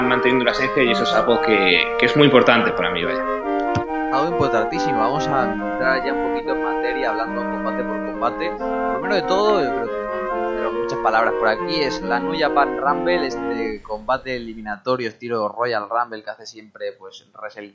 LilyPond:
<<
  \new Staff \with { instrumentName = "flute" } { \time 4/4 \tempo 4 = 140 dis''2 f''4 g''4 | f''2. dis''4 | f''4 g''4 f''4 g''4 | dis''4 f''2 g''4~ |
g''4 dis''2 c''4 | f''4 fis''4 f''4 dis''4 | f''8 dis''8 cis''4 c''2 | ais'4 c''4 a'4 ais'4 | }
  \new Staff \with { instrumentName = "flute" } { \time 4/4 ais'4 c''4 d''4 dis''4 | d''2. c''4 | ais'2~ ais'8 gis'8 g'4~ | g'4 c''4 ais'2~ |
ais'2. gis'4 | c''4 ais'4 gis'8 ais'8 c''4~ | c''4 ais'2 a'4 | ais'4 fis'4 f'2 | }
  \new Staff \with { instrumentName = "clarinet" } { \time 4/4 g'4 gis'2 ais'4~ | ais'2. g'8 gis'8 | g'8 f'8 dis'4 f'4 d'4 | dis'2 d'4 dis'4~ |
dis'1 | c'4 cis'8 dis'8 f'8 g'8 gis'8 fis'8 | f'2 fis'4 f'8 dis'8 | cis'4 dis'4 c'4 cis'4 | }
  \new Staff \with { instrumentName = "bassoon" } { \time 4/4 dis'4 gis4 g8 f8 dis4 | ais2. c'4 | d'4 dis'4 ais4 b4 | c'8 g8 gis8 f8 ais4 dis4~ |
dis4 g2 gis4 | a4 ais8 c'8 cis'4 gis4 | a4 ais4 dis4 f4 | fis4 dis4 f4 ais,4 | }
>>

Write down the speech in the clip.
manteniendo la esencia y eso es algo que, que es muy importante para mí, vaya. Algo importantísimo, vamos a entrar ya un poquito en materia hablando combate por combate. Lo primero de todo, yo creo que no, no tendremos muchas palabras por aquí, es la New Japan Rumble, este combate eliminatorio estilo Royal Rumble que hace siempre pues Wrestle